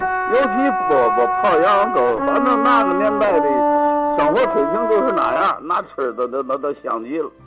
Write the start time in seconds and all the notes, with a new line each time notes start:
0.00 F#4
2.17 C#4
3.27 D4
4.39 E4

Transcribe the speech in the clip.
尤其饽饽泡羊肉粥，反正那个年代的生活水平就是那样，那吃的那那都香极了。